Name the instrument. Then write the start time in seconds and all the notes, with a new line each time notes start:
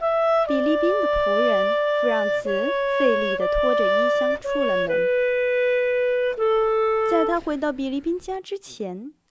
clarinet
0.00 E5
0.46 D5
2.45 C#5
3.38 D5
4.44 C#5
4.88 B4
6.37 A4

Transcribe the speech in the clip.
比利宾的仆人弗朗茨费力地拖着衣箱出了门。在他回到比利宾家之前，